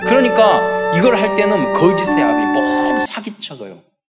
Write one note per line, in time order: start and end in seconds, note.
0.00 1.02 F#3
0.00 1.01 A4
0.00 2.56 D5
0.00 1.03 A5
1.01 2.05 G3
1.01 2.03 G4
1.01 2.06 A#5
2.05 3.06 D4
2.05 3.06 F#4
2.05 3.06 A5
2.56 3.06 C5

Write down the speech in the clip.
그러니까 이걸 할 때는 거짓의 합이 모두 사기쳐요.